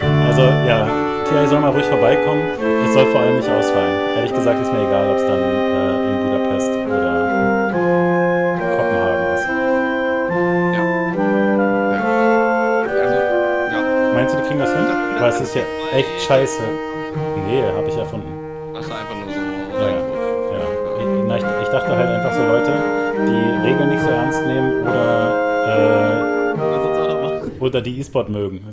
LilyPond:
<<
  \new Staff \with { instrumentName = "clarinet" } { \time 4/4 \tempo 4 = 70 d''4 a'4 b'4 c''4 | d''4 dis''2. | f''4 gis''4 g''2 | a''4 g''8 f''4. g''4~ |
g''4 f''4 g''2~ | g''1~ | g''4 f''2 g''4~ | g''4 f''2 dis''4 | }
  \new Staff \with { instrumentName = "horn" } { \time 4/4 fis'2 gis'4 a'4 | g'1 | gis'8 ais'8 c''4 cis''4 c''4~ | c''4 b'4 c''4 d''4 |
c''4. ais'2~ ais'8~ | ais'2. c''4~ | c''2 ais'4. gis'8 | ais'8 g'8 c''4 ais'8 gis'8 g'4 | }
  \new Staff \with { instrumentName = "saxophone" } { \time 4/4 a4 d'2 e'4 | d'4 c'2.~ | c'4 f'2 e'4 | f'8 e'8 d'4 a'4 g'8 f'8 |
dis'4 f'4 dis'2~ | dis'1~ | dis'2 d'4 dis'4~ | dis'2 d'4 ais4 | }
  \new Staff \with { instrumentName = "double bass" } { \time 4/4 d4 d'8 cis'8 b4 a4 | b4 c'2. | gis8 g8 f4 ais4 c'4 | f4 g4 a4 b4 |
c'4 d'4 dis'2 | dis2 dis'8 d'8 c'8 ais8 | gis8 g8 gis8 f8 ais8 gis8 g8 f8 | dis4 gis4 ais4 dis4 | }
>>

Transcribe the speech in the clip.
Also ja, TI soll mal ruhig vorbeikommen. Es soll vor allem nicht ausfallen. Ehrlich gesagt ist mir egal, ob es dann äh, in Budapest oder Kopenhagen ist. Ja. Ja. Also, ja. Meinst du, die kriegen das hin? Das, das, Weil es ist ja echt scheiße. Nee, habe ich erfunden. Hast du einfach nur so ja, reingeworfen? Ja. Ah, okay. ich, na, ich, ich, dachte halt einfach so Leute, die Regeln nicht so ernst nehmen oder äh, sonst auch noch machen. oder die E-Sport mögen.